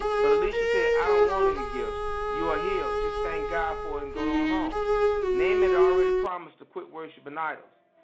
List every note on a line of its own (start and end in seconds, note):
0.00 0.51 G#4
0.52 1.03 A#4
1.03 1.29 G#4
1.29 1.55 G4
1.56 4.15 G#4
4.15 4.68 D#4
4.71 5.22 G#4
5.22 6.26 F#4